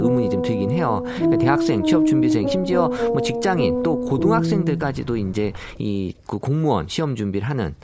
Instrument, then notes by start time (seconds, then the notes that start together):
tuba
0.00 B3
1.19 E4
1.79 D#4
2.42 C#4
2.71 B3
2.98 A#3
3.56 B3
4.17 E3